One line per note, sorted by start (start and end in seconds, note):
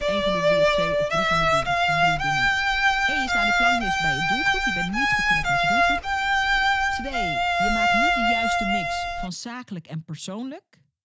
0.00 1.09 D5
1.10 1.64 E5
1.65 2.18 F5
2.18 3.27 G5
3.27 3.80 F5
3.80 4.89 G5
4.93 5.43 G#5
5.43 5.98 F5
6.03 7.12 G5
7.12 9.28 F5